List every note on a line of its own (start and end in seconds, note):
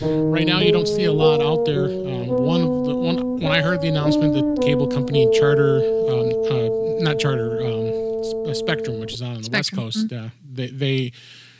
0.01 0.58 D#3
0.58 1.15 G#3
1.18 1.73 A#3
1.73 2.28 F#3
2.28 3.42 B3
3.42 3.99 C#4
4.03 4.56 D4
4.56 5.11 B3
5.11 9.11 A3